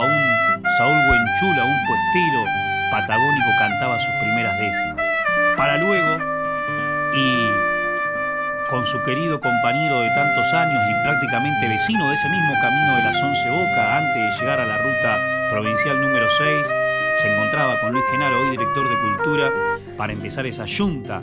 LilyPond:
\new Staff \with { instrumentName = "trumpet" } { \time 4/4 \tempo 4 = 97 e''4 f''4 g''4 a''4 | g''4 a''8 g''8 f''2 | e''8 d''8 e''4 d''2~ | d''2.~ d''16 f''8.~ |
f''2~ f''16 g''4 gis''8.~ | gis''16 g''4 f''2 dis''8.~ | dis''4~ dis''16 d''4.~ d''16 dis''4~ | dis''4 c''4 cis''4 ais'4 | }